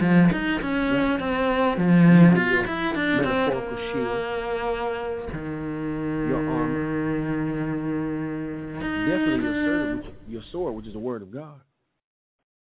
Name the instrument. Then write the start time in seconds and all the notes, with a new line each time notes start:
cello
0.00 F3
0.32 D#4
0.61 C#4
1.19 C4
1.77 F3
2.35 F4
2.67 E4
2.95 D4
3.23 C4
3.52 A#3
5.33 D#3
8.80 D#4
9.41 D4